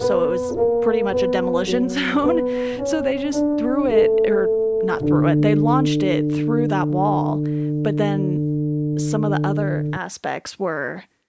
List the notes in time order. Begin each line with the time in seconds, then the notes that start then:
0.00 B3
0.56 A#3
1.12 B3
1.65 F#3
2.23 B3
2.78 C#4
3.33 D4
3.89 A3
5.01 D3